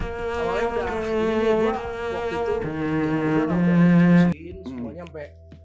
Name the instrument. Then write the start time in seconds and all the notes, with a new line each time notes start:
cello
0.00 A#3
0.89 A3
1.74 A#3
2.63 D#3
3.48 F3